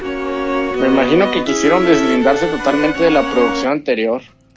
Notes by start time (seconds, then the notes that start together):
0.00 A#3 C#4 F#4 C#5
0.73 B3 D#5
1.45 C#4 E4 G#4 E5
1.82 A4
2.21 D4 F#5
2.58 B4
2.93 A#3 C#4 C#5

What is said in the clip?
Me imagino que quisieron deslindarse totalmente de la producción anterior.